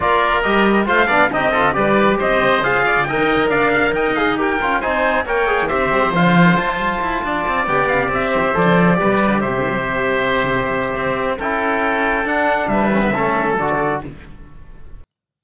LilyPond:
<<
  \new Staff \with { instrumentName = "trumpet" } { \time 4/4 \tempo 4 = 137 d''4 dis''4 f''4 dis''4 | d''4 dis''4 f''4 g''4 | f''4 g''8 f''8 g''4 gis''4 | g''4 e''4 f''4 a''4~ |
a''4. g''8 f''8 e''4 d''8~ | d''4. e''2~ e''8~ | e''2 g''2 | fis''4 e''2 d''4 | }
  \new Staff \with { instrumentName = "oboe" } { \time 4/4 ais'2 c''8 d''8 g'8 a'8 | b'4 c''4. d''8 dis''4 | d''8 f''8 dis''4 ais'4 c''4 | cis''4 c''2.~ |
c''8 d''2~ d''8 c''4~ | c''8 b'4 c''2~ c''8~ | c''2 a'2~ | a'4 b'4 a'2 | }
  \new Staff \with { instrumentName = "trombone" } { \time 4/4 f'4 g'4 f'8 d'8 dis'8 f'8 | g'2 gis'4 ais'4~ | ais'4. gis'8 g'8 f'8 dis'4 | ais'8 gis'8 g'4 f'2~ |
f'4. g'2 a'8~ | a'8 g'2.~ g'8~ | g'2 e'2 | d'4. cis'16 b16 cis'4 fis'4 | }
  \new Staff \with { instrumentName = "cello" } { \time 4/4 ais4 g4 a8 b8 c'4 | g4 c'4 f'4 dis'4 | d'4 dis'4. cis'8 c'4 | ais4 c'4 f4 f'4 |
e'8 d'8 c'8 b4 c'4 f8~ | f8 g4 c2~ c8~ | c4 c'4 cis'2 | d'4 g4 a4 d4 | }
>>